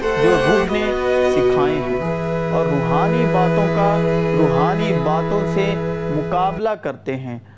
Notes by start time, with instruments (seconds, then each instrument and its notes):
0.00 cello A3, viola A4, violin C5 F#5
0.40 viola G4
0.68 cello B3, viola F#4, violin B4 D#5
1.34 cello B2
1.65 violin E5
1.99 cello E3, viola G#4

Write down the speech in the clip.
جو روح نے سکھائے ہیں اور روحانی باتوں کا روحانی باتوں سے مقابلہ کرتے ہیں،